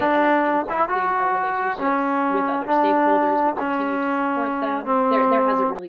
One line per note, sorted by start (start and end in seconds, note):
0.00 0.66 D4
0.69 0.88 E4
0.88 1.77 F#4
1.78 2.66 C#4
2.66 3.55 D4
3.59 4.85 C#4
4.85 5.74 C4